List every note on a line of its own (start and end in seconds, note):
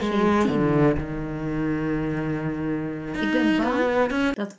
0.00 0.48 G#3
0.48 0.96 D3
0.97 3.14 D#3
3.14 3.62 D#4
3.62 4.10 B3
4.10 4.34 C#4